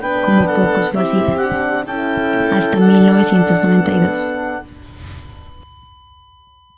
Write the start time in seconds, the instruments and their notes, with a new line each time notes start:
0.00 bassoon B3, horn D4, violin B4, clarinet G5
0.46 violin A4, clarinet F#5
0.93 bassoon C4, horn E4, violin G4, clarinet E5
1.37 horn D4, clarinet F#5
1.85 bassoon C#4, horn E4, violin A4, clarinet G5
2.78 bassoon D4, horn D4, clarinet F#5
3.71 horn B3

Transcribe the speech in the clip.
como pocos lo hacían, hasta 1992.